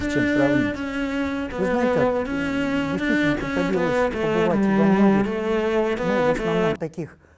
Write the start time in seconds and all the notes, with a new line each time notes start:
0.00 D4
0.74 C#4
1.51 B3
2.26 C#4
2.99 D4
3.40 C#4
3.73 B3
4.13 A3
4.50 G3
5.24 A3
5.97 B3
6.38 A3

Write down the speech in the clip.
с чем сравнить? Вы знаете как, э, действительно приходилось побывать во многих, ну, в основном таких